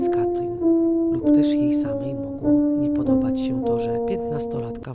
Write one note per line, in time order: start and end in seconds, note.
0.00 0.60 F4
0.61 1.21 E4
1.23 1.82 D4
1.82 2.42 C#4
2.43 3.03 D4
3.05 3.62 C4
3.62 4.82 A#3